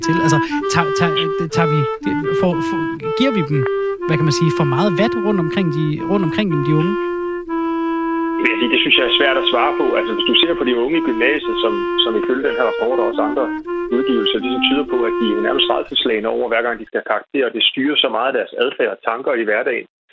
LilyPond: \new Staff \with { instrumentName = "clarinet" } { \time 4/4 \tempo 4 = 121 e'4 d'16 g'4.~ g'16 a'4 | d'8 g'8 e'4 a'4 g'4 | f'1 | e'4 f'2 e'4~ |
e'2 f'2~ | f'2 e'4 f'4~ | f'4 ais'4 f'8 d'8 dis'8 f'8 | g'4 c'4 f'2 | }